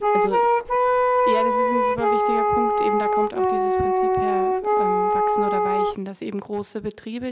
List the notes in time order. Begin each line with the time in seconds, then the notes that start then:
0.00 G#4
0.29 A#4
0.68 B4
1.98 G#4
3.31 F#4
4.61 G#4